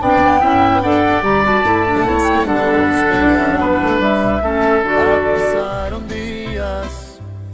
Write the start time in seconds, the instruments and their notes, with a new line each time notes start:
0.00 bassoon B3, clarinet D4, oboe D5, flute G5
0.39 bassoon C#4, clarinet E4, oboe E5
0.81 bassoon D4, clarinet A4, oboe D5, flute F#5
1.21 bassoon G3, clarinet G4, flute A#5
1.43 clarinet F#4, flute A5
1.63 bassoon A3, clarinet E4
1.86 clarinet D4
2.05 clarinet E4, oboe C#5
2.23 flute G5
2.44 bassoon D3, clarinet D4, oboe A4, flute F#5
3.20 bassoon D4
3.38 bassoon C#4
3.59 bassoon B3, oboe B4
3.82 bassoon A3
3.99 bassoon G3, flute E5
4.42 bassoon A3, clarinet C#4, oboe A4
4.82 bassoon D3, clarinet F#4, flute D5